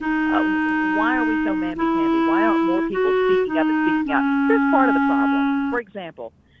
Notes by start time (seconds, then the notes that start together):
0.01 D#4
1.76 E4
2.91 F#4
3.46 D#4
4.04 C#4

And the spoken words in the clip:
uh, why are we so mamby-pamby? Why aren't more people speaking up and speaking out? Here's part of the problem. For example,